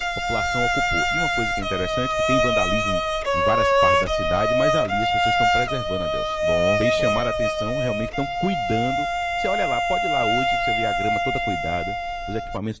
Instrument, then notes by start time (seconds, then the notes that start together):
violin
0.00 F5
1.62 D#5
3.24 C#5
4.07 D#5
4.88 F5
5.67 D#5
8.12 F5